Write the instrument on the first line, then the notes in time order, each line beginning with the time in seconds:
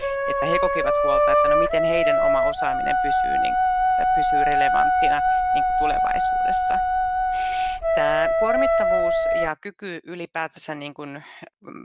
flute
0.00 C#5
0.84 D5
1.69 E5
2.51 F#5
7.81 E5